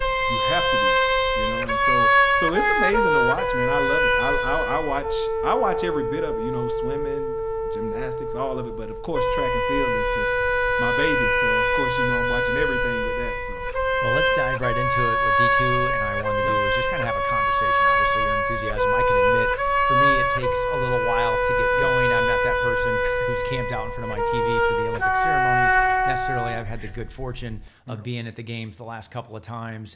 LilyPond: \new Staff \with { instrumentName = "oboe" } { \time 4/4 \tempo 4 = 72 c''2 cis''4 gis'8 ais'8 | b'2 a'2~ | a'2. b'4~ | b'1~ |
b'8 c''4 cis''2 c''8~ | c''8 cis''2 b'4 cis''8~ | cis''8 b'2.~ b'8~ | b'4 ais'4 fis'2 | }